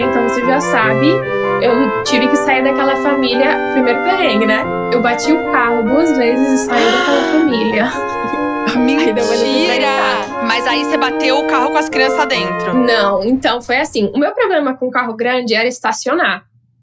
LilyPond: <<
  \new Staff \with { instrumentName = "trumpet" } { \time 4/4 \tempo 4 = 146 c''4. d''8 e''4 d''4 | c''4 d''4 e''2 | g''4~ g''16 f''4 e''4 f''8.~ | f''2~ f''16 fis''4 gis''8.~ |
gis''16 f''4 fis''4 ais''4 gis''8.~ | gis''4~ gis''16 g''4 gis''4.~ gis''16~ | gis''2. g''4~ | g''4 f''4 dis''4 d''4 | }
  \new Staff \with { instrumentName = "horn" } { \time 4/4 g'4 a'8 b'8 c''4 b'4 | a'4 g'2.~ | g'2.~ g'16 a'8.~ | a'16 ais'2. gis'8.~ |
gis'4~ gis'16 fis'4 ais'4 gis'8 ais'16~ | ais'16 b'8 ais'4. c''4.~ c''16~ | c''4 cis''8 b'8 ais'2~ | ais'4 c''4 ais'8 a'8 ais'4 | }
  \new Staff \with { instrumentName = "trombone" } { \time 4/4 e'4 f'4 g'4. f'8 | e'4 d'4~ d'16 c'4.~ c'16 | d'2~ d'16 c'4.~ c'16~ | c'16 d'8 dis'8 f'8 d'8 dis'4.~ dis'16~ |
dis'16 cis'2~ cis'8 dis'8 f'8.~ | f'4~ f'16 dis'2~ dis'8.~ | dis'4 f'2 dis'4~ | dis'4 c'4 f'2 | }
  \new Staff \with { instrumentName = "tuba" } { \time 4/4 c'4 f4 c4 g4 | a4 b4 c'2 | b2~ b16 c'4 f8.~ | f16 ais8 c'8 d'8 ais8 dis'4 c'8.~ |
c'16 cis'4 ais4 fis4 cis'8.~ | cis'16 d'4 dis'4 gis4.~ gis16~ | gis4 cis'4 d'4 dis'4~ | dis'4 a4 f4 ais4 | }
>>